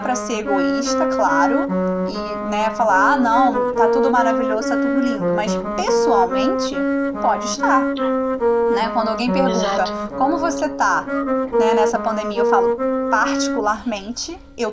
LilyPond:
\new Staff \with { instrumentName = "bassoon" } { \time 4/4 \tempo 4 = 141 gis4 cis'4 c'4 cis'4 | fis4 gis4.~ gis16 cis4 cis'16~ | cis'16 b8 ais4 c'4 cis'4~ cis'16~ | cis'16 f8 fis8 gis8 ais4 c'4 cis'16~ |
cis'8. gis4 cis'4 c'4 ais16~ | ais8. gis4 fis4 gis4 cis16~ | cis2 cis'8 c'8 ais4 | gis4 ais4 c'4 cis'4 | }